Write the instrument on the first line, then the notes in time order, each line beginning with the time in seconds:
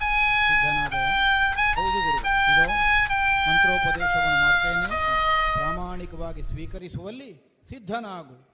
oboe
0.00 G#5
0.91 G5
1.56 G#5
1.76 A#5
2.24 G5
2.67 G#5
3.09 G5
3.99 F5
4.89 D#5